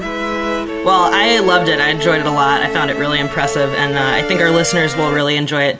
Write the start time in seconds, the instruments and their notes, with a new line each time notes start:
0.00 cello G#3, viola E4, violin B4 E5
0.65 cello A3, violin A4 C#5
1.98 viola C#4, violin E5
3.27 viola A4, violin C#5
3.91 cello D4, violin D5 F5
4.56 cello A#3, viola A#4
4.90 cello C4